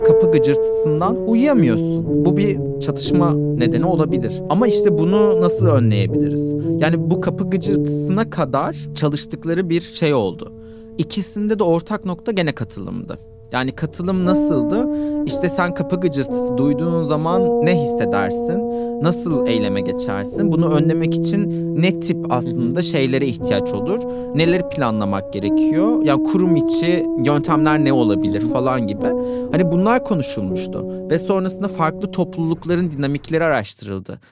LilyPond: \new Staff \with { instrumentName = "tuba" } { \time 4/4 \tempo 4 = 59 a4 fis8 e8 d8 cis8 d8 e8 | fis8 gis8 a8 a,8 d8 e8 fis8 d8 | a1~ | a2 d'4 cis'4 |
b4 ais2 b4 | e2. b4 | cis'4 dis'4 e'4 dis'4 | cis'8 b8 cis'4 fis2 | }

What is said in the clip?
kapı gıcırtısından uyuyamıyorsun. Bu bir çatışma nedeni olabilir. Ama işte bunu nasıl önleyebiliriz? Yani bu kapı gıcırtısına kadar çalıştıkları bir şey oldu. İkisinde de ortak nokta gene katılımdı. Yani katılım nasıldı? İşte sen kapı gıcırtısı duyduğun zaman ne hissedersin? Nasıl eyleme geçersin? Bunu önlemek için ne tip aslında şeylere ihtiyaç olur? Neleri planlamak gerekiyor? Yani kurum içi yöntemler ne olabilir falan gibi. Hani bunlar konuşulmuştu. Ve sonrasında farklı toplulukların dinamikleri araştırıldı.